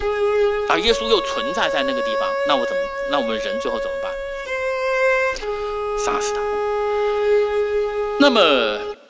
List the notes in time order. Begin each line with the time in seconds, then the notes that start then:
0.00 G#4
0.88 C#5
4.45 C5
5.40 G#4